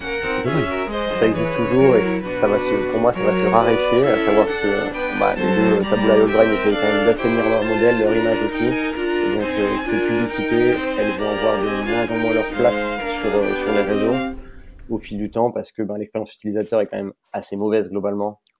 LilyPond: <<
  \new Staff \with { instrumentName = "violin" } { \time 4/4 \tempo 4 = 134 fis''4 e''4 dis''4 cis''4~ | cis''4 b'2 cis''4 | d''4 e''4 fis''4 g''4 | a''4 ais''4 g''4 f''4 |
g''4 a''4 ais''4 g''8 gis''8 | ais''4 gis''2 g''4~ | g''8 gis''8 ais''4 gis''4 g''4 | f''2 g''8 f''8 dis''8 f''8 | }
  \new Staff \with { instrumentName = "violin" } { \time 4/4 ais'4 gis'8 ais'8 c''4 b'4 | ais'4 fis'2 ais'4 | b'4 a'2 b'4 | c''4 d''4 e''4 d''4 |
c''2 ais'2~ | ais'4 c''4 ais'2 | c''4 d''4 dis''8 f''8 ais'4 | c''4 ais'8 gis'8 g'2 | }
  \new Staff \with { instrumentName = "viola" } { \time 4/4 cis'8 dis'8 f'8 fis'8 gis'2 | fis'8 e'8 d'2 fis'4~ | fis'4 e'4 d'2 | a'4 g'4. ais'8 a'4 |
g'4 f'2 dis'4 | f'4 dis'4 f'4 dis'4~ | dis'4 g'4. f'8 dis'4~ | dis'4 d'2 c'4 | }
  \new Staff \with { instrumentName = "cello" } { \time 4/4 ais8 c'8 cis'4 gis8 fis8 e8 cis8 | fis4 b,2 fis4 | b4 cis'4 d'4 b4 | fis4 g4 c'4 d'4 |
e'4 f'4 d'4 dis'4 | d'4 c'4 d'4 dis'4 | c'4 ais4 c'8 d'8 dis'4 | gis4 ais4 b4 c'4 | }
>>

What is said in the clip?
un truc de dingue. Ça existe toujours et ça va se, pour moi, ça va se raréfier. À savoir que bah, les deux, Taboola et Outbrain, essayent quand même d'assainir leur modèle, leur image aussi. Et donc, euh, ces publicités, elles vont avoir de moins en moins leur place sur, euh, sur les réseaux au fil du temps parce que ben, l'expérience utilisateur est quand même assez mauvaise globalement.